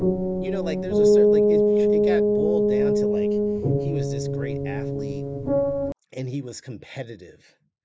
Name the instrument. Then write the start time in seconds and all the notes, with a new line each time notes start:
tuba
0.00 F#3
0.89 G#3
3.64 C#3
5.46 C#4